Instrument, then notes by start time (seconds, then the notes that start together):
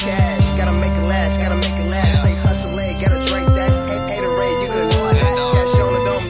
bassoon
0.00 G3
3.08 C4
4.15 B3
4.66 A3
5.18 B3